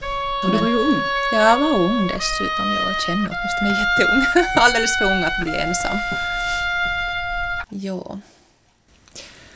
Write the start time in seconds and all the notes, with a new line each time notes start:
0.01 C#5
2.18 D#5
3.30 F5
4.36 F#5
5.45 F5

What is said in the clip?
Och du var ju ung. Jag var ung dessutom, jag kände mig åtminstone jätteung. Alldeles för ung att bli ensam. Ja.